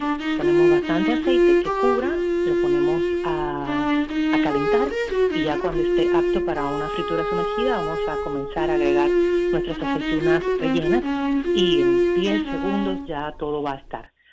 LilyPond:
\new Staff \with { instrumentName = "viola" } { \time 4/4 \tempo 4 = 147 d'8 dis'8 f'4 dis'4 f'4 | g'4 f'2.~ | f'4 d'4 dis'4 gis'4 | ais'8 fis'8 dis'8 f'16 fis'16 f'2 |
gis'1~ | gis'4 f'2~ f'8. dis'16 | cis'8 dis'8 f'8 fis'8 c'8 f'8 cis'4 | f'2 dis'8 cis'4. | }